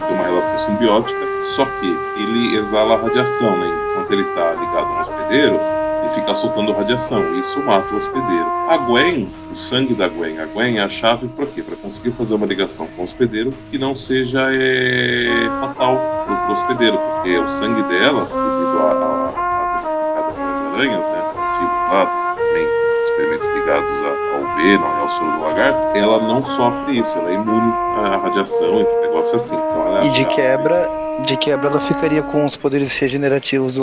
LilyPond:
\new Staff \with { instrumentName = "trombone" } { \time 4/4 \tempo 4 = 59 dis'4 g'2 gis'4 | g'8 f'8 dis'2 g'4 | f'4 dis'2.~ | dis'2. cis'8 dis'8 |
f'8 dis'8 cis'4 c'4 f'8 dis'8 | cis'8 dis'8 f'4 ais'4 gis'4 | f'4 dis'4 cis'8 dis'8 f'4 | ais4 dis'2 cis'4 | }